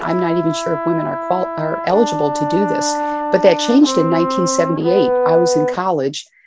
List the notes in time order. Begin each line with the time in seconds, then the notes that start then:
0.00 E4
1.90 D4
3.85 C4
4.81 B3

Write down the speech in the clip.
I'm not even sure if women are qual- are eligible to do this. But that changed in 1978. I was in college